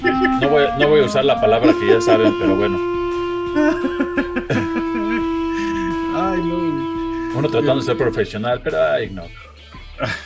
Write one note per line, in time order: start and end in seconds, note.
0.01 0.41 C4
0.41 0.81 A#3
0.81 1.22 G#3
1.26 1.62 A#3
1.62 4.50 F4
4.51 8.21 E4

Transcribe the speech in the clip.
no, voy, no voy a usar la palabra que ya saben, pero bueno. Ay, no. Uno tratando de ser profesional, pero ay, no.